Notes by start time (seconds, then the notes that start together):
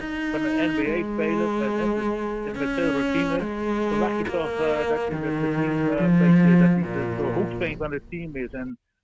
0.00 D#4
0.85 G#3
2.54 C#4
3.39 G#3
4.27 A#3
5.12 D#3
5.98 F3
6.82 A#2